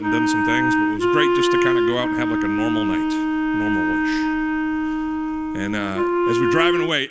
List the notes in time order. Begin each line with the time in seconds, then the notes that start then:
0.00 D#4
0.98 F4
1.97 D#4
5.94 F4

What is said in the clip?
and done some things, but it was great just to kind of go out and have like a normal night, normal-ish. And uh, as we're driving away,